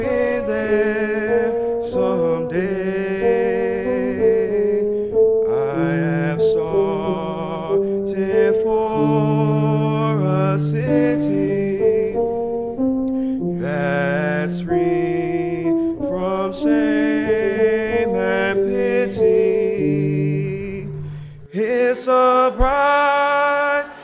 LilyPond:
\new Staff \with { instrumentName = "tuba" } { \time 4/4 \tempo 4 = 94 cis'4 gis4 ais4 b4 | fis4 ais4 b8 a8 gis4 | a4 e4 a8 g8 fis4 | g4 a4 d2~ |
d4 d'4 g8 a8 ais4 | c'4 f2 f'4~ | f'8 e'8 cis'4 d'4 a16 g16 a8 | ais4 g4 a4 d4 | }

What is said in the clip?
there someday. Sought for a city that's free from shame and pity. It's a bright,